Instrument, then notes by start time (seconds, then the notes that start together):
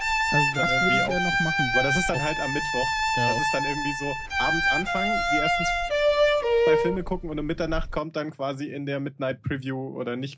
violin
0.00 A5
0.54 F5
1.10 G5
2.13 A5
4.30 G5
4.85 F5
5.90 D5
6.42 A#4